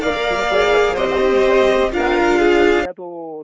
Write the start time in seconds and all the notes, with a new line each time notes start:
0.00 A#3 A#4 D5 F5
0.49 G#4
0.94 C4 G4 C5 D#5
1.91 D4 F4 A#4 F5
2.38 G#4